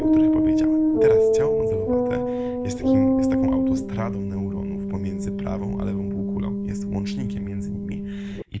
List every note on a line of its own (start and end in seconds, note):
0.00 0.94 D#4
0.94 1.86 A3
1.86 2.80 B3
2.83 3.75 C4
3.75 8.42 G3